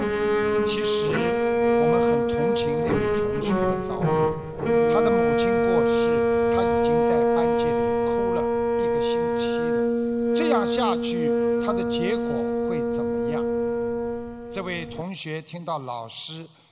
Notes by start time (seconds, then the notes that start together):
0.00 G#3
1.16 A#3
2.91 G#3
3.48 F#3
4.02 D#3
4.65 A#3